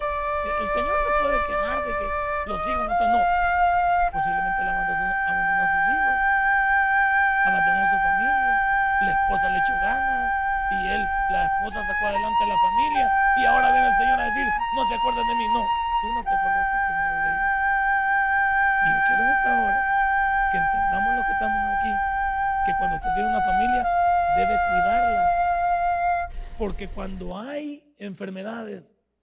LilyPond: \new Staff \with { instrumentName = "flute" } { \time 4/4 \tempo 4 = 73 d''2. dis''8 f''8~ | f''4 g''2.~ | g''1~ | g''2~ g''16 gis''8 ais''4 g''16~ |
g''4~ g''16 gis''8 ais''2 g''16~ | g''1~ | g''1 | fis''4 f''2. | }